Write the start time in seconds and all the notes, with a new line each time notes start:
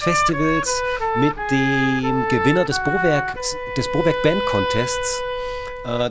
0.00 D5
0.32 C#5
0.66 B4
0.99 A4
1.36 G#4
2.02 A4
2.69 F#4
3.35 B4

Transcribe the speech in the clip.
Festivals mit dem Gewinner des Bowerk, des Bowerk Band Contests. Äh,